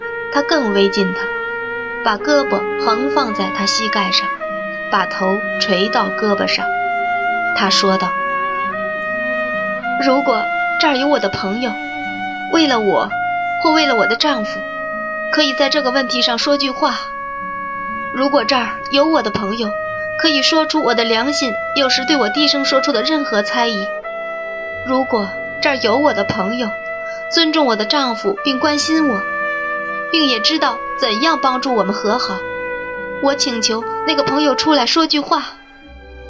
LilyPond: \new Staff \with { instrumentName = "trumpet" } { \time 4/4 \tempo 4 = 55 ais'2 gis'4 cis''4 | dis''2 f''4 cis''4 | dis''4 f''4 fis''2 | f''4 dis''2 cis''4~ |
cis''2 dis''4 e''4 | fis''8 e''8 dis''4 e''2~ | e''2 d''2 | cis''4 b'2 a'4 | }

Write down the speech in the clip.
他更微近他，把胳膊横放在他膝盖上，把头垂到胳膊上。他说道：“如果这儿有我的朋友，为了我，或为了我的丈夫。”可以在这个问题上说句话。如果这儿有我的朋友，可以说出我的良心有时对我低声说出的任何猜疑；如果这儿有我的朋友，尊重我的丈夫并关心我，并也知道怎样帮助我们和好，我请求那个朋友出来说句话。